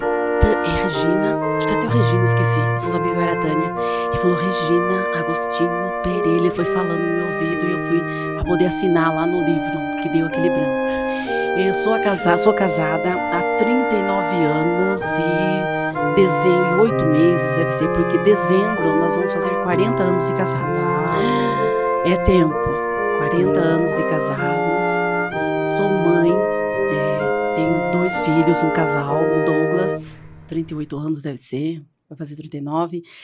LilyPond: <<
  \new Staff \with { instrumentName = "trumpet" } { \time 4/4 \tempo 4 = 64 ais'4. c''8 d''4 c''4 | d''2. dis''4~ | dis''4 g''2 gis''4 | g''4 f''2. |
g''4 f''4 dis''4 d''4~ | d''4 c''2. | d''4 dis''4 f''4 g''4 | dis''4 f''2 dis''4 | }
  \new Staff \with { instrumentName = "horn" } { \time 4/4 f'4 g'8 a'8 ais'4 a'4 | ais'1~ | ais'2. c''4 | g'4 c''4 ais'2~ |
ais'4 b'4 c''2 | b'4 g'4 a'8 ais'8 c''4 | ais'2 gis'4 g'4 | c''2 ais'8 gis'8 g'4 | }
  \new Staff \with { instrumentName = "trombone" } { \time 4/4 d'4 dis'4 f'2~ | f'2. g'4~ | g'4 dis'2.~ | dis'2 d'2 |
dis'4 f'4 g'4 gis'8 f'8 | d'8 g'16 f'16 e'4 f'2~ | f'4 ais8 c'8 d'4 dis'4~ | dis'2 d'4 ais4 | }
  \new Staff \with { instrumentName = "tuba" } { \time 4/4 ais4 dis4 ais,4 f4 | ais2~ ais8 gis8 g4 | dis4 dis'4 d'4 c'4 | ais4 gis4 ais2 |
dis4 d4 c4 f4 | g4 c4 f8 g8 a8 f8 | ais8 gis8 g4 f4 dis4 | gis8 g8 gis8 f8 ais4 dis4 | }
>>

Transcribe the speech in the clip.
é Regina? Acho que até o Regina esqueci, eu só sabia que eu era Tânia. Ele falou, Regina Agostinho Pereira, ele foi falando no meu ouvido e eu fui para poder assinar lá no livro, que deu aquele branco. Eu sou, casada, sou casada há 39 anos e dezembro, e oito meses deve ser, porque dezembro nós vamos fazer 40 anos de casados. Uau! É tempo. 40 Tempo. anos de casados. Sou mãe, é, tenho dois filhos, um casal, o Douglas, 38 anos deve ser, vai fazer 39,